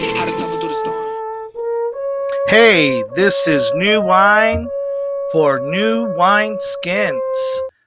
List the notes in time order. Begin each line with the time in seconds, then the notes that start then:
0.00 A4
1.54 A#4
1.92 C#5
2.70 C5
3.08 C#5
3.84 D#5
4.62 C#5
6.92 C5